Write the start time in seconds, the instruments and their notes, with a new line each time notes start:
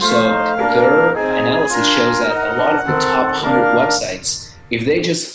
0.00 double bass A3, trombone F4, trumpet C5, clarinet F5
0.29 trombone D#4
0.58 double bass A#3, trombone D4, trumpet A#4
1.13 double bass C4, trombone D#4, trumpet G#4, clarinet G#5
1.69 double bass D4, trombone F4, trumpet A#4
2.28 double bass D#4, trombone D#4, clarinet F#5
2.56 trombone D4
2.85 double bass D#3, trombone C4, trumpet A4
3.41 double bass A#3, trombone D4, trumpet A#4, clarinet F5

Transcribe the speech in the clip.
So their analysis shows that a lot of the top 100 websites if they just